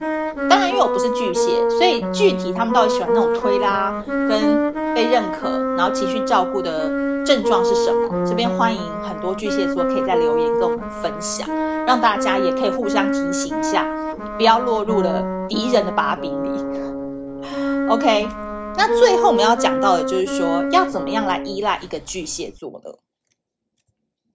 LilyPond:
\new Staff \with { instrumentName = "bassoon" } { \time 4/4 \tempo 4 = 89 dis'8 cis'8 b4 ais4 fis4 | b8 ais8 b8 gis8 cis'8 d'8 dis'4 | c'2 cis'4 ais4 | f8 fis8 gis4 cis'8 c'8 ais4 |
gis4 dis'4 c'4 cis'4 | dis'4 gis4 fis4 gis4 | cis2 cis'4 gis4 | ais4 c'4 cis'4 cis4 | }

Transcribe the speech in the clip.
当然，因为我不是巨蟹，所以具体他们到底喜欢那种推拉跟被认可，然后情绪照顾的症状是什么？这边欢迎很多巨蟹座可以在留言跟我们分享，让大家也可以互相提醒一下，不要落入了敌人的把柄里。OK，那最后我们要讲到的就是说，要怎么样来依赖一个巨蟹座呢？